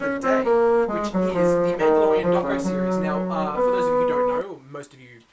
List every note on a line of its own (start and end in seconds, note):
0.00 0.19 C#4
0.22 0.44 C4
0.44 0.87 A#3
0.87 1.09 G#3
1.13 1.33 F#3
1.33 1.77 F3
1.78 2.22 D#3
2.22 2.42 F3
2.42 2.63 C#3
2.63 3.51 F#3
3.54 4.41 B3